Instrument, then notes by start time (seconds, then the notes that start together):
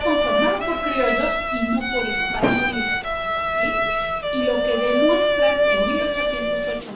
violin
0.00 D5
0.60 E5
1.80 F#5
2.43 G5
2.72 F#5
3.03 E5
4.22 D5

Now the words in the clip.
conformado por criollos y no por españoles. ¿sí? Y lo que demuestran en 1808